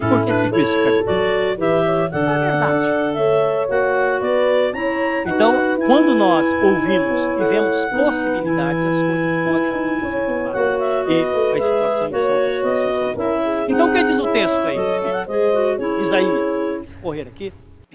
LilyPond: <<
  \new Staff \with { instrumentName = "clarinet" } { \time 4/4 \tempo 4 = 114 a'8 b'8 cis''4 d''4 e''4 | fis''2 e''4 fis''4 | d''4 ais''4 fis''4 gis''4~ | gis''2 fis''2 |
gis''1 | fis''8 e''8 dis''4 e''4 cis''4 | dis''4 e''4 fis''4 e''4 | dis''8 e''16 fis''16 dis''4 cis''2 | }
  \new Staff \with { instrumentName = "horn" } { \time 4/4 e'4 a'2 b'8 cis''8 | d''2 cis''2 | b'4 cis''4 b'2~ | b'4 cis''2 b'4~ |
b'2. cis''4~ | cis''4 b'2 cis''4~ | cis''8 b'8 ais'8 gis'2 cis''8~ | cis''4 c''4 gis'2 | }
  \new Staff \with { instrumentName = "clarinet" } { \time 4/4 cis'8 d'8 e'4 fis'4 g'4 | a'2. fis'4~ | fis'4 e'4 fis'4 e'4~ | e'2. dis'4 |
e'1 | fis'2 gis'4 fis'4~ | fis'4 e'4 dis'4 e'4 | a'4 gis'8 fis'8 e'2 | }
  \new Staff \with { instrumentName = "tuba" } { \time 4/4 a,4 a4 fis4 e4 | d4 d'4 a4 ais4 | b4 cis'4 dis'4 e'4~ | e'8 dis'8 cis'8 b8 a4 b4 |
e2 e'8 dis'8 cis'8 b8 | ais4 b8 a8 gis4 ais4 | b4 cis'4 c'4 cis'4 | fis4 gis4 cis'2 | }
>>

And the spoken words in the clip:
porque seguiu este caminho. Então é verdade. Então, quando nós ouvimos e vemos possibilidades, as coisas podem acontecer de fato e as situações são, as situações são mudadas. Então, o que diz o texto aí? Isaías. Deixa eu correr aqui.